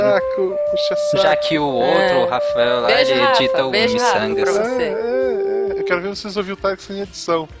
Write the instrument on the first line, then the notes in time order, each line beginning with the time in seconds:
horn
0.00 C5
0.48 D5
1.66 C5
2.34 D5
2.80 C5
3.72 B4
4.18 G4
4.64 B4
4.87 A4
5.10 G4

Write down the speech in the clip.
saco, puxa saco. Já que o outro, É. o Rafael lá, Beijo, ele Rafa. edita o Beijo, Rafa, Missangas. você. É, é, é. Eu quero ver vocês ouvir o Tarek sem edição.